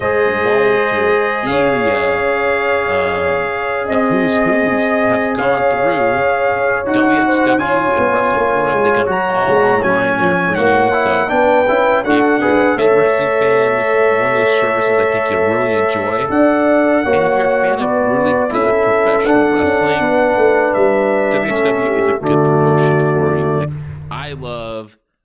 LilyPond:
<<
  \new Staff \with { instrumentName = "trumpet" } { \time 4/4 \tempo 4 = 81 dis''2 f''2~ | f''4~ f''16 dis''2 f''8.~ | f''4~ f''16 fis''4 gis''4.~ gis''16~ | gis''16 ais''4 gis''4 fis''4 g''8.~ |
g''16 fis''4 e''2~ e''8.~ | e''2 fis''2 | d''4 e''4 fis''2 | e''2 d''2 | }
  \new Staff \with { instrumentName = "horn" } { \time 4/4 c''2 cis''2~ | cis''4~ cis''16 dis''2 cis''8.~ | cis''4.~ cis''16 c''8 cis''4.~ cis''16~ | cis''2.~ cis''16 b'8.~ |
b'16 a'8 b'8 cis''2~ cis''8.~ | cis''2 d''4 cis''4 | b'4 a'2 b'4~ | b'4 a'8 g'8 fis'2 | }
  \new Staff \with { instrumentName = "trombone" } { \time 4/4 gis'1~ | gis'1~ | gis'4~ gis'16 fis'4 f'4.~ f'16~ | f'16 fis'4 cis'4 fis'8 e'8 d'8 e'16~ |
e'16 fis'8 gis'8 a'2~ a'8.~ | a'2. fis'4~ | fis'4 e'4 d'2~ | d'4 cis'4 a2 | }
  \new Staff \with { instrumentName = "tuba" } { \time 4/4 gis2 cis'2~ | cis'4~ cis'16 c'2 cis'8.~ | cis'4~ cis'16 dis'4 cis'8 b8 ais8 gis16~ | gis16 fis8 gis8 fis8 f8 ais4 b8 cis'16~ |
cis'16 d'4 a2~ a8.~ | a2 d'4 ais4 | b4 cis'4 d'8 cis'8 b8 a8 | g4 a4 d2 | }
>>